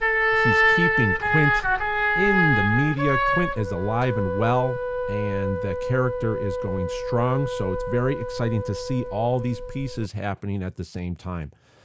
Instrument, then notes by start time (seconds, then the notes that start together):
oboe
0.01 A4
1.20 G#4
1.63 F#4
1.79 G#4
2.97 C#5
3.56 B4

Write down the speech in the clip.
He's keeping Quint in the media. Quint is alive and well and the character is going strong. So it's very exciting to see all these pieces happening at the same time